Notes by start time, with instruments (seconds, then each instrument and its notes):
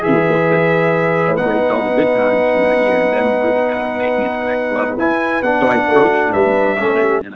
0.00 tuba E3, trombone G#4, horn B4, trumpet E5
1.36 tuba B3, trombone D#4, trumpet F#5
4.97 tuba E4, trombone E4, trumpet G#5
5.42 tuba B3, trombone D4, trumpet F#5
5.87 tuba A3, horn F#4
6.32 tuba G3, horn B4, trumpet E5
6.77 tuba A3, trombone C#4, horn A4
7.00 horn G4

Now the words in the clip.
do a book that celebrates all the good times from that year and them really kind of making it to the next level. And so I approached them about it, and